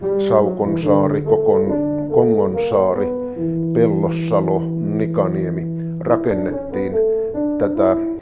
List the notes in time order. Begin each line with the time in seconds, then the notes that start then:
0.01 G3
0.42 F#3
0.64 E3
0.82 D3
1.25 A3
1.69 D4
2.09 A3
2.53 A#3
2.94 B3
3.35 E3
6.07 E4
6.28 D4
6.51 C#4
6.72 B3
6.91 A3
7.34 D4
7.75 E4